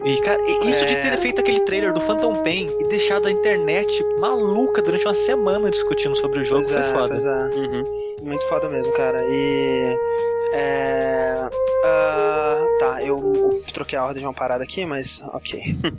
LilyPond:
\new Staff \with { instrumentName = "horn" } { \time 4/4 \tempo 4 = 141 gis'2~ gis'8 g'16 f'16 g'4 | dis'2 gis'2~ | gis'1~ | gis'1~ |
gis'2.~ gis'8 c''8~ | c''8 ais'2.~ ais'8~ | ais'2. c''4~ | c''8 gis'8 ais'4. gis'8 g'4 | }